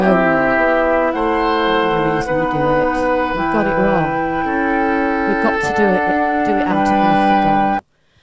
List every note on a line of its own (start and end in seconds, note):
0.00 0.57 C4
0.00 2.26 E4
0.00 1.11 G4
0.00 1.11 E5
0.57 1.12 B3
1.11 2.25 A3
1.11 2.25 C5
1.11 3.34 F#5
2.25 3.34 B3
2.25 3.36 D#4
2.25 4.44 B4
3.34 4.44 E3
3.34 5.58 E4
3.34 5.59 G5
4.44 5.55 C#4
4.44 6.67 A4
5.59 7.79 D4
5.59 6.67 D4
5.59 6.70 F#5
6.67 7.78 G3
6.67 7.79 B4
6.67 7.79 G5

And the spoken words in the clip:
only only reason you do it. You've got it wrong. We've got to do it, do it out of love for God.